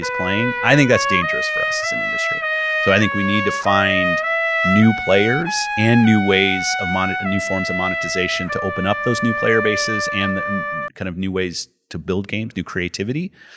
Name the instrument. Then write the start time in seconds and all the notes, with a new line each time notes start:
trumpet
0.01 B4
0.92 C#5
1.21 D#5
1.82 E5
2.42 D#5
3.01 C#5
3.65 D#5
4.23 E5
4.82 F#5
5.45 G#5
6.04 F#5
7.25 E5
8.48 D5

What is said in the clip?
is playing. I think that's dangerous for us as an industry. So i think we need to find new players and new ways of mon- new forms of monetization to open up those new player bases and the, kind of new ways to build games new creativity.